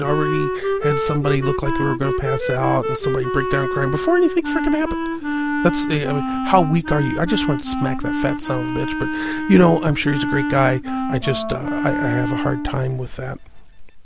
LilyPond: \new Staff \with { instrumentName = "clarinet" } { \time 4/4 \tempo 4 = 150 fis'4. g'8 a'4 g'8 fis'8 | e'4 fis'8 a'8 b'8 e'8 a'8 g'8 | fis'2. d'4 | e'4 d'2 c'4~ |
c'4 dis'4 d'4 c'4 | d'4 dis'2.~ | dis'4 d'2 c'4 | a4 d'2. | }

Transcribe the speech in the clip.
Already had somebody look like we were going to pass out, and somebody break down crying before anything freaking happened. That's I mean, how weak are you? I just want to smack that fat son of a bitch. But you know, I'm sure he's a great guy. I just uh, I, I have a hard time with that.